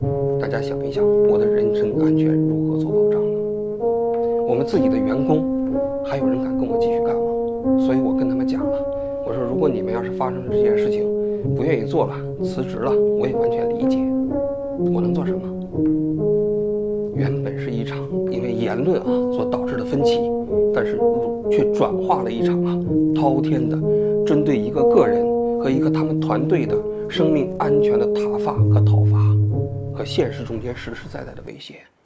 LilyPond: \new Staff \with { instrumentName = "tuba" } { \time 4/4 \tempo 4 = 63 cis4 gis4 dis4 gis4 | ais4 c'4 cis'8 c'8 ais4 | c'4 cis'4 fis4 gis4 | cis4 fis8 gis8 ais8 c'8 cis'8 f8 |
fis8 dis8 gis4 cis4 fis4 | b4 ais8 gis8 ais8 gis8 fis8 f8 | dis4 gis4 ais4 dis4 | gis8 fis8 gis4 gis,4 cis4 | }